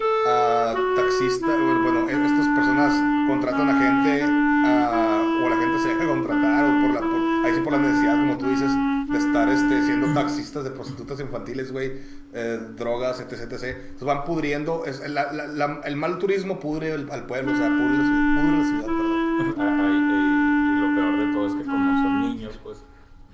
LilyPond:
\new Staff \with { instrumentName = "clarinet" } { \time 4/4 \tempo 4 = 86 a'4 fis'4 e'4 d'4~ | d'4 cis'4 d'4 e'4~ | e'4 d'4 e'4 d'4 | cis'4 d'2 cis'4~ |
cis'1~ | cis'1~ | cis'4 d'2 e'4 | d'2. cis'4 | }